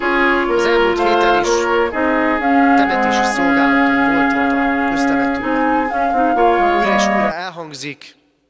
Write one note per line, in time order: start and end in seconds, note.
0.00 0.48 C#4
0.00 1.90 F4
0.00 0.46 G#4
0.00 0.96 C#5
0.48 0.95 A#3
0.48 0.97 A#4
0.95 1.43 A3
0.95 1.43 C5
0.95 1.43 F5
1.43 1.93 A#3
1.43 1.90 A#4
1.43 1.91 C#5
1.90 2.39 C4
1.90 2.39 D#4
1.90 6.34 G#4
1.90 2.40 D#5
2.39 2.87 C#4
2.39 2.89 C#4
2.39 2.85 F5
2.85 3.36 G#3
2.85 3.32 C4
2.85 3.33 F#5
3.32 4.28 C#4
3.32 5.39 C#4
3.32 5.40 F5
4.33 4.93 C#3
4.93 5.41 C#4
5.39 5.90 C4
5.39 5.87 D#4
5.39 5.90 G#5
5.88 6.12 C#4
5.88 6.84 F5
6.12 6.34 C4
6.12 6.34 D#4
6.34 6.58 A#3
6.34 6.82 F4
6.34 7.32 C#5
6.59 6.82 G#3
6.82 7.30 G3
6.82 7.32 A#3
6.82 7.32 D#5